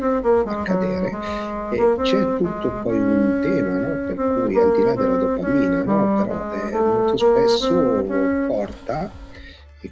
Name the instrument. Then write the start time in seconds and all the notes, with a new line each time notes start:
bassoon
0.00 C4
0.22 A#3
0.44 G#3
0.66 F#3
1.11 G#3
1.76 A#3
1.96 C4
2.43 G#3
2.86 C#4
4.16 C4
4.53 A#3
4.95 C4
5.41 C#4
5.85 G3
6.27 G#3
6.71 A3
7.19 A#3
7.59 C4
8.08 C#4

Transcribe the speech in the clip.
accadere e c'è tutto poi un tema no? per cui al di là della dopamina, no? però eh, molto spesso porta e